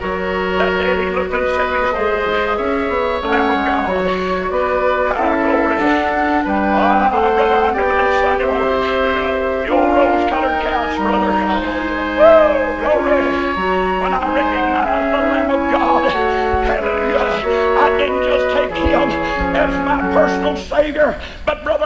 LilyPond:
<<
  \new Staff \with { instrumentName = "flute" } { \time 4/4 \tempo 4 = 93 cis''2 dis''2 | e''4 fis''4 cis''4 d''4 | e''4 fis''4 g''4 fis''4 | g''4 e''2 f''4 |
g''8 gis''8 ais''4 gis''2~ | gis''4 ais''4 gis''8 fis''8 e''4 | gis''4 fis''4 e''2 | dis''4 cis''2 a'4 | }
  \new Staff \with { instrumentName = "oboe" } { \time 4/4 ais'2 b'4 c''4 | cis''2. b'4 | a'2 b'4 c''4 | d''4 c''2 ais'4~ |
ais'2 c''2 | cis''2 c''4 gis'4 | cis''2 b'4 cis''4 | b'4 gis'2 fis'4 | }
  \new Staff \with { instrumentName = "clarinet" } { \time 4/4 fis'2. gis'4~ | gis'4 cis'4 fis'2 | e'4 d'2 a'4 | g'2. f'4 |
dis'1 | f'4 fis'4 dis'4 cis'8 dis'8 | e'4 fis'4 gis'4 fis'4~ | fis'4 e'4 cis'2 | }
  \new Staff \with { instrumentName = "bassoon" } { \time 4/4 fis2 b4 gis4 | cis'8 b8 a8 gis8 fis4 b4 | cis'4 d'4 g4 a4 | b4 c'2 d'4 |
dis'4 g4 gis2 | cis'4 fis4 gis4 cis'4~ | cis'8 b8 a4 gis4 ais4 | b4 e4 f4 fis4 | }
>>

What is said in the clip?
That day he looked and said, Behold, the Lamb of God. Ah, glory. Ah, brother, I remember that Sunday morning. Yeah. The old rose-colored couch, brother. Oh, yeah. Woo, glory. When I recognized the Lamb of God, hallelujah, I didn't just take him as my personal Savior, but brother,